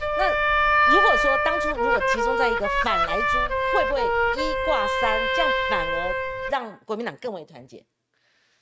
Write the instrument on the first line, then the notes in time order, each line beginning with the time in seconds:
oboe
0.00 D5
1.76 A#4
1.99 C5
2.17 A#4
2.63 C#5
2.85 E5
3.07 D5
3.49 C5
3.96 A#4
4.36 C5